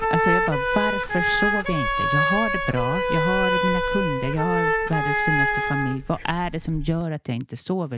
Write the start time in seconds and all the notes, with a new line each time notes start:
0.00 A4
0.51 B4
1.09 G#4
1.65 C#5
2.74 B4
4.36 A4
4.91 G#4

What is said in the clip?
Alltså jag bara, varför sov jag inte? Jag har det bra, jag har mina kunder, jag har världens finaste familj. Vad är det som gör att jag inte sover?